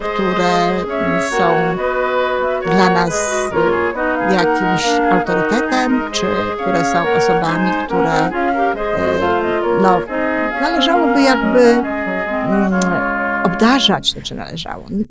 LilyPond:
<<
  \new Staff \with { instrumentName = "flute" } { \time 4/4 \tempo 4 = 137 dis''2 e''4 fis''4 | dis''4. e''8 fis''4 dis''4 | cis''4 dis''8 f''8 fis''4 f''4 | dis''2. f''4 |
fis''4 gis''4 fis''4 f''4 | dis''4 f''8 dis''8 cis''4 dis''4 | f''2 dis''8 f''16 fis''16 dis''4~ | dis''4 cis''2. | }
  \new Staff \with { instrumentName = "oboe" } { \time 4/4 c''2 cis''2 | b'2 cis''4 b'4 | ais'8 gis'8 fis'8 gis'8 ais'4. gis'8 | fis'4 gis'8 ais'8 c''4 cis''4~ |
cis''4 c''4 ais'4 gis'8 ais'8 | c''2 ais'4 gis'4~ | gis'4 ais'4. fis'8 gis'4~ | gis'8 fis'8 f'2. | }
  \new Staff \with { instrumentName = "clarinet" } { \time 4/4 gis'2. fis'4~ | fis'2. gis'8 fis'8 | f'4 dis'2 d'4 | dis'2 gis'2 |
ais'4 dis'4 cis'8 dis'8 f'8 g'8 | gis'8 fis'8 f'2 dis'4 | cis'1 | c'4 gis2. | }
  \new Staff \with { instrumentName = "bassoon" } { \time 4/4 gis2 cis'4 ais4 | b2 ais4 gis4 | ais4 b4 ais8 gis8 ais4 | dis4 gis2 cis'4 |
ais4 gis4 ais8 c'8 cis'4 | gis4 a4 ais4 c'4 | cis'8 c'8 ais8 gis8 fis8 dis8 gis8 fis8 | gis4 cis2. | }
>>